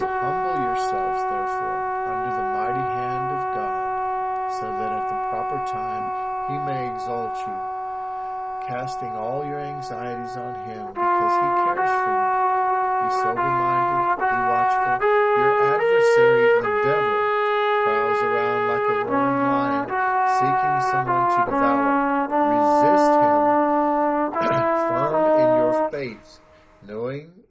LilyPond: \new Staff \with { instrumentName = "trombone" } { \time 4/4 \tempo 4 = 74 fis'1~ | fis'1~ | fis'1~ | fis'4. f'4 fis'4.~ |
fis'8 f'4 fis'4 gis'4 ais'8~ | ais'8 gis'2. cis'8~ | cis'8 fis'4. f'8 cis'4 d'8~ | d'2 e'4 dis'4 | }